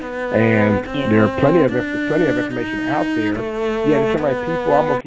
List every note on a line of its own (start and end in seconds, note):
0.00 0.83 B3
0.86 1.69 C4
1.69 2.51 D4
2.51 3.34 D#4
3.35 4.18 A3
4.18 5.01 B3